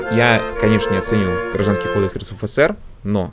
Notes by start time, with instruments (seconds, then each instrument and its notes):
0.00 bassoon A3, cello F4, clarinet C5, oboe F5
0.25 oboe D#5
0.52 bassoon A#3, clarinet A#4, oboe C#5
0.79 clarinet A4, oboe C5
1.03 bassoon A#2, clarinet A#4, oboe C#5
1.58 bassoon F3, clarinet A4, oboe C5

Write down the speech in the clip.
я, конечно, не оценил гражданский кодекс РСФСР, но